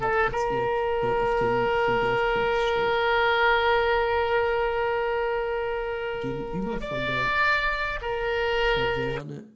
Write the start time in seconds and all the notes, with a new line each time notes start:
0.00 A4
0.32 A#4
6.80 D5
8.01 A#4